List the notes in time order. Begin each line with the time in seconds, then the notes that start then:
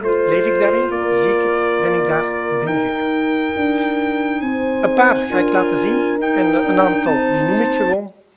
0.00 A3 F4 C5
0.89 A#3 A#4 D5
2.65 D#4 G5
3.56 D4
4.41 C4 C5 G#5
5.29 D4 F4 A#4
6.18 D#4 G5
6.63 D4
7.04 C4 C5 A5